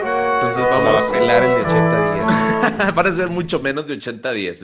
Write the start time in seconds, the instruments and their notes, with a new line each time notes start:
0.00 double bass A#3, trombone F#4, saxophone C#5, trumpet F#5
0.55 double bass B3, saxophone B4, trumpet D#5
0.81 double bass A3
1.11 double bass G#3, trombone B3, trumpet E5
1.36 double bass F#3
1.62 double bass E3, trombone E4, saxophone A4, trumpet D5
1.90 saxophone G#4
2.19 double bass A3, saxophone A4, trumpet C#5